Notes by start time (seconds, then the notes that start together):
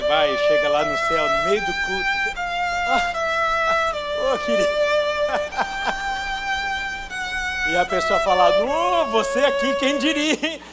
0.00 D5
0.78 E5
1.55 G5
2.35 F5
3.14 E5
3.92 D5
5.51 G5
7.09 F#5
7.89 E5
8.26 D5
8.66 C#5